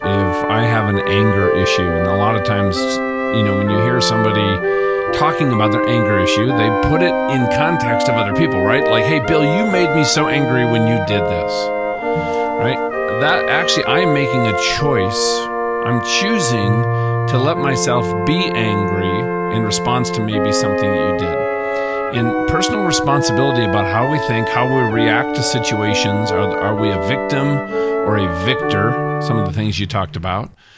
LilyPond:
<<
  \new Staff \with { instrumentName = "trumpet" } { \time 4/4 \tempo 4 = 65 d''2. e''4 | d''2 c''4 g''4~ | g''8 f''8 dis''4 f''4 g''4 | f''2 dis''4 f''4 |
d''2. c''4~ | c''2 dis''4 e''4 | fis''4 gis''4 a''4 fis''4~ | fis''4 e''4. d''4. | }
  \new Staff \with { instrumentName = "horn" } { \time 4/4 a'4 b'8 c''8 d''4 c''4~ | c''4 b'4 c''4 b'8 c''8 | d''4 g'4 c''8 ais'4. | c''4 ais'4 c''2 |
ais'2. a'4~ | a'2 c''4 cis''4 | b'2 a'2 | b'2 a'2 | }
  \new Staff \with { instrumentName = "trombone" } { \time 4/4 fis'4 g'2. | a'4 g'2 f'8 dis'8 | d'4 dis'4. d'8 dis'4~ | dis'4 d'4 g'4 f'4~ |
f'1~ | f'2 gis'2 | fis'4 e'2 d'4~ | d'2 cis'4 fis'4 | }
  \new Staff \with { instrumentName = "tuba" } { \time 4/4 d'4 g8 a8 b4 c'4 | f4 g'8 f'8 dis'4 d'8 c'8 | b4 c'8 ais8 gis8 ais8 dis4 | gis4 ais2 a4 |
ais2 ais,4 f4~ | f2 c'4 cis'4 | dis'4 e'4 cis'4 d'8 cis'8 | b8 a8 g4 a4 d4 | }
>>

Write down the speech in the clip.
If I have an anger issue, and a lot of times, you know, when you hear somebody talking about their anger issue, they put it in context of other people, right? Like, hey, Bill, you made me so angry when you did this, right? That actually, I'm making a choice. I'm choosing to let myself be angry in response to maybe something you did. In personal responsibility about how we think, how we react to situations. Are, are we a victim or a victor? Some of the things you talked about